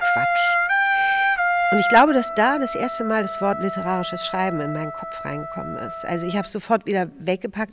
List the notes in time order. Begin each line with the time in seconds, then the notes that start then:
0.00 F5
0.68 G5
1.37 F5
2.05 E5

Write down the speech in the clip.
Quatsch. Und ich glaube, dass da das erste Mal das Wort literarisches Schreiben in meinen Kopf reingekommen ist. Also ich habe es sofort wieder weggepackt.